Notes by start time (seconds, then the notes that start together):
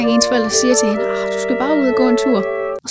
0.00 A#3 F4 D5
0.49 A3 G4
0.70 A4
0.93 G3 A#4 E5
1.86 A3 A4 C#5
2.34 G4